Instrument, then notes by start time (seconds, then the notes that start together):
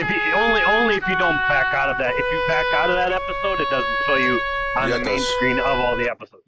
oboe
0.00 G#4
1.00 F#4
2.05 B4
3.08 C#5
5.06 B4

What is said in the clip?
but if you only only if you don't back out of that, if you back out of that episode, it doesn't show you on Yeah, the main does. screen of all the episodes.